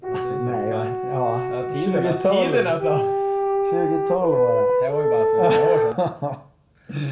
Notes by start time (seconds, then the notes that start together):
0.02 F#4
2.79 G4
4.21 B4
4.89 A4